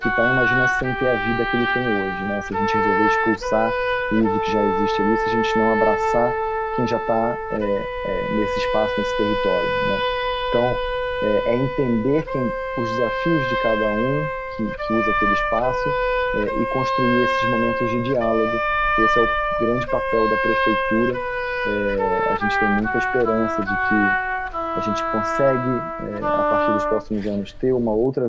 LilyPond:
\new Staff \with { instrumentName = "oboe" } { \time 4/4 \tempo 4 = 71 fis'4 g'2 a'4 | b'4 a'2.~ | a'4 b'2.~ | b'2~ b'8 c''4.~ |
c''4. d''4 b'4 c''8~ | c''4. d''2 c''8~ | c''4 b'4 a'8 g'8 fis'8 e'8 | fis'4 e'2 d'4 | }